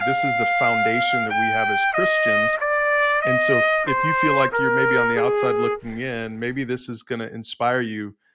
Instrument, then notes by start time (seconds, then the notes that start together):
trumpet
0.00 F5
1.30 G5
1.93 D#5
2.60 D5
3.21 D#5
3.87 C5
4.52 A#4
5.16 G#4